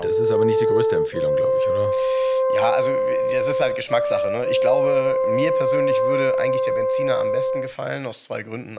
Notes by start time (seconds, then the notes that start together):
0.00 A4
1.13 C5
3.88 D5
4.42 C5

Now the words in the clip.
Das ist aber nicht die größte Empfehlung, glaube ich, oder? Ja, also das ist halt Geschmackssache. Ne? Ich glaube, mir persönlich würde eigentlich der Benziner am besten gefallen, aus zwei Gründen.